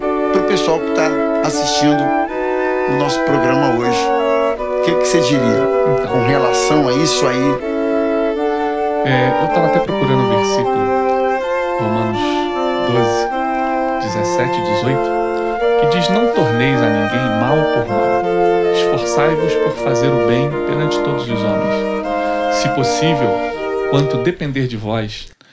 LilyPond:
<<
  \new Staff \with { instrumentName = "flute" } { \time 4/4 \tempo 4 = 79 d''4 e''4 fis''8 g''8 a''4 | g''4 fis''8 e''8 d''4 e''4 | fis''4 d''4 e''4 fis''4 | g''4 ais''4 g''4 a''4~ |
a''4 g''4. a''4 f''8~ | f''4. g''2 f''8~ | f''8 dis''8 d''8 c''8 d''4 ais'4 | dis''4 f''2 dis''4 | }
  \new Staff \with { instrumentName = "violin" } { \time 4/4 a'2. b'4~ | b'4 cis''4 b'2 | cis''4 b'4 a'2 | ais'8 c''8 d''4 c''2 |
d''4. c''2~ c''8~ | c''8 d''4 dis''4. d''8 c''8 | a'4 ais'8 a'8 ais'4 f'4 | ais'4 c''4 ais'2 | }
  \new Staff \with { instrumentName = "horn" } { \time 4/4 fis'4 e'4 d'8 e'8 fis'4 | e'4 cis'4 fis'4 g'4 | fis'2 e'4 d'4~ | d'4 g'2 f'4~ |
f'4. e'4 f'4.~ | f'8 ais'2 dis'4 f'8~ | f'4. dis'8 f'4 d'4 | dis'2 d'4 g'4 | }
  \new Staff \with { instrumentName = "bassoon" } { \time 4/4 d'4 cis'4 d'4 dis'4 | e'4 ais4 b4 cis'8 b8 | ais4 b4 cis'4 d'4 | b8 a8 g4 c'4 f'8 e'8 |
d'8 c'8 ais8 c'4 f4 a8~ | a8 ais4 dis'8 d'8 c'8 ais8 a8 | f4 ais4 ais,4 gis4 | g4 gis4 ais4 dis4 | }
>>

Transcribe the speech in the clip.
para o pessoal que está assistindo o nosso programa hoje. O que, que você diria Então. com relação a isso aí? É, eu estava até procurando o versículo, Romanos 12, 17 e 18, que diz: Não torneis a ninguém mal por mal. Esforçai-vos por fazer o bem perante todos os homens. Se possível, quanto depender de vós,